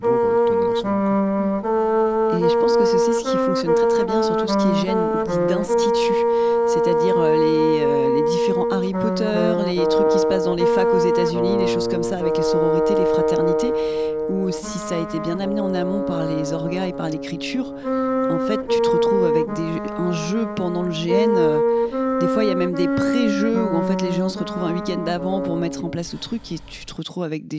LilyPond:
\new Staff \with { instrumentName = "bassoon" } { \time 4/4 \tempo 4 = 74 ais4 g4 a4 ais4 | c'8 ais8 a8 g8 a8 f8 ais4~ | ais2. fis8 f8 | dis4 ais4 ais,4 dis4~ |
dis2 gis4 cis4~ | cis2 c'4 ais4 | gis2 ais4 c'4 | cis'4 fis4 gis4 cis4 | }